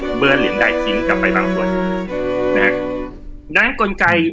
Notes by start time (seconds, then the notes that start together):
0.00 B3 D4 F#4 D5
0.52 E4 B4
1.05 F#3 C#5
1.54 A#4
2.07 B2 D4 F#4 B4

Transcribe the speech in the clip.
เบิร์นเหรียญใดทิ้งกลับไปบางส่วนนะฮะดังนั้นกลไก